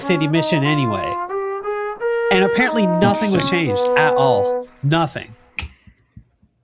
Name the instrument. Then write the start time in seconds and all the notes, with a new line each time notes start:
trombone
0.00 C#4
0.33 D#4
0.64 F4
1.28 G4
1.63 G#4
2.00 A#4
2.65 D#4
3.32 C#4
3.64 B3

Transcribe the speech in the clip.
City mission anyway. And apparently nothing was changed at all. Nothing.